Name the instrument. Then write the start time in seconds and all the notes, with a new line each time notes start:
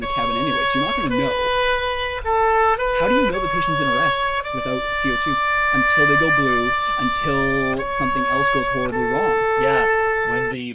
oboe
0.01 C#5
1.10 B4
2.24 A4
2.78 B4
3.32 C#5
4.43 D5
7.77 C#5
8.91 A4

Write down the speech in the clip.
the cabin anyway, so you're not going to know. How do you know the patient's in arrest without CO2? until they go blue, until something else goes horribly wrong. Yeah, when the